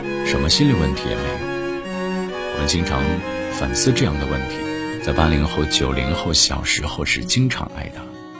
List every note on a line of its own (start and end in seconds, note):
0.00 0.50 G#3
0.00 0.45 F4
0.00 0.49 B4
0.00 0.48 G#5
0.49 0.95 F#3
0.49 1.37 F#4
0.49 0.92 A#4
0.49 0.94 A#5
0.92 1.40 B3
0.92 1.38 D#5
0.92 1.83 G#5
1.37 1.84 C#4
1.37 1.82 F4
1.37 2.28 C#5
1.83 2.29 F#3
1.83 2.75 F#4
1.83 2.28 A#5
2.28 2.74 B3
2.28 2.73 D5
2.28 2.77 G#5
2.74 3.20 G3
2.74 3.19 D4
2.74 3.19 A#4
2.74 3.17 G5
3.17 3.65 C4
3.17 3.64 D#4
3.17 3.65 C5
3.17 4.07 G#5
3.65 4.10 D4
3.65 4.10 F4
3.65 5.91 A#4
4.10 5.00 D#4
4.10 4.54 G5
4.54 4.99 A#5
4.99 5.44 D4
4.99 5.44 F4
4.99 5.44 G#5
5.44 6.34 D#4
5.44 5.89 D#4
5.44 5.89 G5
5.90 6.38 G#3
5.90 6.36 C5
5.90 6.35 F5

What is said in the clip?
什么心理问题也没有？我们经常反思这样的问题。在八零后、九零后小时候是经常挨打，